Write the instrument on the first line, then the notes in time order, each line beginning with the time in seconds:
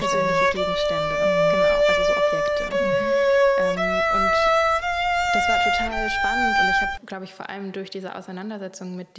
violin
0.00 C#5
0.56 D5
2.70 C#5
3.76 E5
4.81 F5
5.91 G5